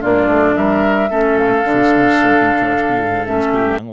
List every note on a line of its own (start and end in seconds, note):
0.00 0.27 A#3
0.00 1.08 D4
0.00 0.54 F4
0.00 0.56 D5
0.27 0.54 A3
0.56 1.10 G3
0.56 1.10 A#4
0.56 1.37 E5
1.10 1.64 A3
1.10 1.63 C#4
1.10 3.53 A4
1.37 3.26 F5
1.63 3.26 D3
1.63 3.25 D4
3.25 3.78 A3
3.25 3.78 C#4
3.25 3.78 E5
3.53 3.78 G4